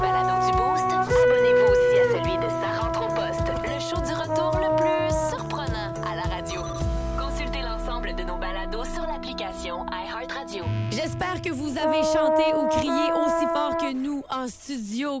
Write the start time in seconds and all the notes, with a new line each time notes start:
0.00 F#4
1.09 B4
2.14 E4
4.27 D#4
5.34 E4
11.80 D#4
12.86 E4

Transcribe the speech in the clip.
balado du Boost? Abonnez-vous aussi à celui de Sa rentre au poste, le show du retour le plus surprenant à la radio. Consultez l'ensemble de nos balados sur l'application iHeartRadio. J'espère que vous avez chanté ou crié aussi fort que nous en studio